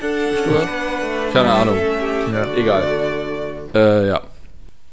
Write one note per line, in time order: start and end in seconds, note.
0.00 0.33 D4
0.00 1.67 D4
0.00 0.65 A4
0.00 1.33 F#5
0.33 0.67 C#4
0.65 1.01 B3
0.65 1.64 B4
1.01 1.34 A3
1.34 1.67 G3
1.34 2.32 E5
1.64 2.34 A3
1.64 2.34 C#4
1.64 1.98 A4
1.99 2.33 G4
2.32 3.67 D3
2.32 3.67 A3
2.32 3.69 F#4
2.32 3.66 D5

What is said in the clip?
Stuller? Keine Ahnung. Ja. Egal. Äh, ja.